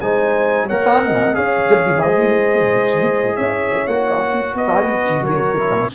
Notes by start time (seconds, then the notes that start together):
0.00 G#3 D#4 C5 G#5
0.66 A#3 A#4 C#5 F#5
1.03 C4 D#5
1.34 C#4 G#4 C#5 F5
2.01 G#3 C5 D#5
3.35 C#4 C#5 E5
3.87 A#3 F#4 F#5
4.54 B3 B4 D#5
5.20 F#3 A#4 C#5
5.57 E4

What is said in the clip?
इंसान ना जब दिमागी रूप से विचलित होता है तो काफ़ी सारी चीज़ें उसके समझ